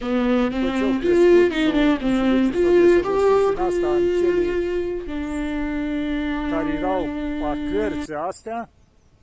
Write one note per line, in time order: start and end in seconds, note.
0.01 0.51 B3
0.51 1.01 C4
1.02 1.50 F4
1.50 1.73 D#4
1.73 1.98 D4
2.00 2.51 C4
2.53 3.03 F4
3.03 3.54 G4
3.57 5.06 F4
5.06 8.06 D4